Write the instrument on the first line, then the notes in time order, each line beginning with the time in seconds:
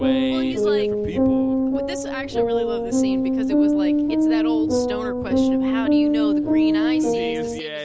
tuba
0.00 C4
0.54 G#3
1.15 C4
1.71 C#4
2.34 A#3
2.91 C4
3.49 D4
4.08 D#4
4.69 B3
5.29 C4
5.84 D4
6.46 D#4
7.03 A#3